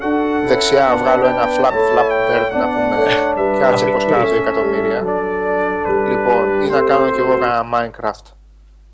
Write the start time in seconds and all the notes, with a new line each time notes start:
0.00 D4 F#4 A4 F#5
0.43 C#4 E4
0.86 B3 D4 B4
1.23 G5
1.69 A3 E4 C#5 A5
2.10 G5
2.50 B3 D4 D5 F#5
2.94 A3 C#5
3.36 G3 B4 E5
4.18 A3 C#4 A4
4.61 G3
4.99 F#3 D4
5.07 D5
5.84 G3 B4
6.30 G4
6.66 A3 C4 C5
7.11 F#4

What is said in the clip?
δεξιά βγάλω ένα flappy flap bird να πούμε και άτσε πως κάνω 2 εκατομμύρια. Λοιπόν, ή να κάνω κι εγώ κανένα Minecraft.